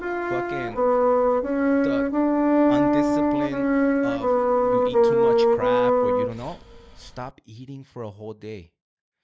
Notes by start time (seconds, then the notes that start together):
0.00 F4
0.74 B3
1.42 C#4
2.11 D4
3.50 C#4
4.20 B3
4.92 A#3
5.58 B3